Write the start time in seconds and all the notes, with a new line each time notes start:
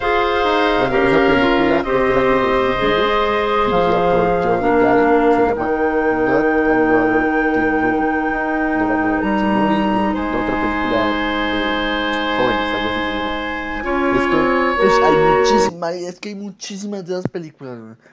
0.00 F4 G#4 C5 F5
0.43 D#4
0.90 C#4 G4 A#4
1.40 F4
1.83 C4 G4 C5 D#5
2.77 G#3 G#4
3.70 F3 F5
4.59 A#3 D4 A#4
5.53 D#3 D#4 G5
8.30 D#4
9.21 G3 A#5
10.14 G#3 C5 G#5
13.83 C#4 F4 C#5
14.28 C4
14.76 A#3 F#4 A#5